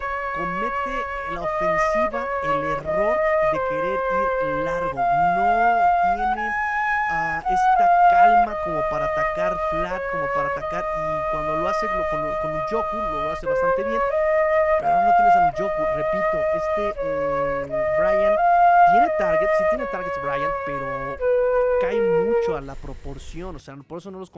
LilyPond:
\new Staff \with { instrumentName = "flute" } { \time 4/4 \tempo 4 = 85 cis''2 dis''4 cis''4 | dis''4 c''2 f''4~ | f''8. fis''16 gis''4. fis''8 f''4 | dis''2 cis''4 dis''4~ |
dis''2. c''8 cis''8 | dis''4 f''4 dis''2 | cis''4 dis''4 f''4 dis''4 | cis''2 b'4 ais'4 | }